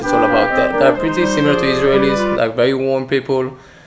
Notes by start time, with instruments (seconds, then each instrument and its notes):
0.00 bassoon B3, clarinet D4, oboe G4, flute G5
0.28 flute F5
0.47 bassoon C4, clarinet C4, flute D#5
0.71 bassoon A#3, clarinet D4, flute D5
0.94 bassoon G#3, clarinet D#4, flute C5, oboe C5
1.19 bassoon G3
1.41 bassoon F3, clarinet G#4, flute D5
1.90 bassoon G3, clarinet G4, oboe B4
2.15 clarinet F4